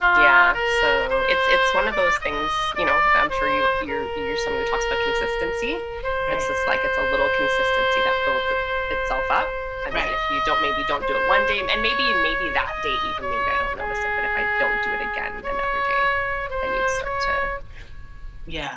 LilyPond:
\new Staff \with { instrumentName = "oboe" } { \time 4/4 \tempo 4 = 109 f'4 ais'4 c''4. d''8 | dis''4 d''4 c''4 ais'4~ | ais'2. c''4~ | c''1~ |
c''2 dis''2 | c''4 cis''2 dis''4 | cis''4 gis'2. | cis''2 c''4 cis''4 | }